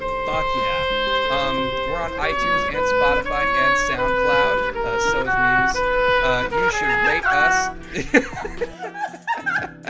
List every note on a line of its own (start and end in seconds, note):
0.00 2.22 C5
2.22 2.72 C#5
2.74 3.24 B4
3.24 3.97 C#5
3.97 4.72 B4
4.74 5.24 A#4
5.25 5.74 F#4
5.74 6.49 B4
6.51 6.72 A#4
6.72 7.22 G#4
7.23 7.73 F#4